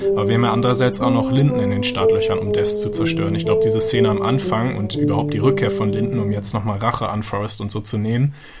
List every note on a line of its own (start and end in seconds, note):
0.00 0.98 G3
0.99 1.48 C4
1.48 1.97 B3
1.99 2.44 A3
2.44 2.93 G#3
2.95 3.43 E3
3.43 3.93 A3
3.93 4.42 G3
4.43 4.92 F#3
4.94 5.40 D3
5.40 6.38 G3